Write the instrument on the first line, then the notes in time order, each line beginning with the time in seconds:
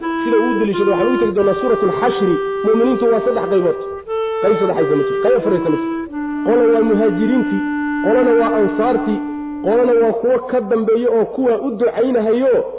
clarinet
0.01 E4
0.70 F4
1.34 G4
4.05 A4
4.73 G4
5.40 E4
6.09 D4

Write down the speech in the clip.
sida uu deliishaday waxaan ugu tegi doonaa suurat alxashri muminiintu waa saddex qaybood. Qayb saddexaysa ma jirto qayb afaraysa ma jirto qola waa muhaajiriintii qolana waa ansaartii qolana waa kuwo ka dambeeye oo kuwa u ducaynahayo